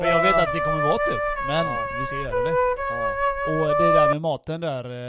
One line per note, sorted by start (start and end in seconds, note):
0.03 0.45 E5
0.45 1.35 D5
1.35 2.27 C#5
2.30 2.76 B4
2.76 3.68 C#5
3.68 4.13 D5